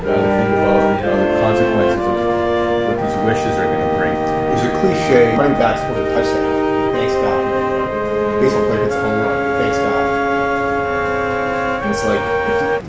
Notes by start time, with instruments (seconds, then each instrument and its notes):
0.00 cello G3, horn D4, flute G4, clarinet A#4
0.49 horn D#4
1.00 cello A3, horn D4, flute F4, clarinet C5
1.54 horn C4
1.97 cello A#3, horn A#3, clarinet D5
2.97 cello D#3, flute G4, clarinet D#5
5.92 cello D#4, horn G4, flute A#4
6.92 cello C4, flute C5
7.90 cello G#3, horn G#4
8.88 cello C#4, flute C#5, clarinet F5
10.84 cello C4
11.80 cello A#3, horn A#4, clarinet G5